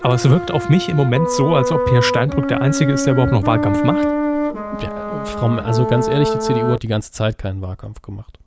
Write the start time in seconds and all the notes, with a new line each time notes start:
0.00 F4
1.12 B3
2.26 C#4
3.41 D4
4.53 G#3
5.64 A3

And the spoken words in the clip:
Aber es wirkt auf mich im Moment so, als ob Per Steinbrück der Einzige ist, der überhaupt noch Wahlkampf macht. Ja, Frau, also ganz ehrlich, die CDU hat die ganze Zeit keinen Wahlkampf gemacht.